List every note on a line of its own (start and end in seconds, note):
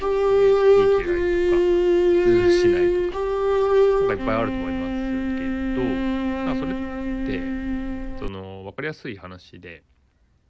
0.00 1.03 G4
1.04 3.11 F4
3.13 4.16 G4
4.17 8.28 C4